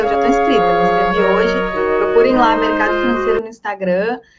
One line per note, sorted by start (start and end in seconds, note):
0.00 0.56 C#3
0.00 1.13 G#4
0.00 2.27 C#5
0.00 1.13 F5
0.56 1.13 F3
1.13 1.73 F#3
1.13 1.69 A#4
1.13 3.39 D#5
1.73 2.28 D#3
1.73 2.29 F#4
2.28 3.39 G#3
2.28 2.84 D#4
2.28 3.39 C5
2.84 3.12 F4
3.12 3.39 F#4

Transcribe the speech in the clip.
Eu já estou inscrita, me inscrevi hoje. Procurem lá Mercado Financeiro no Instagram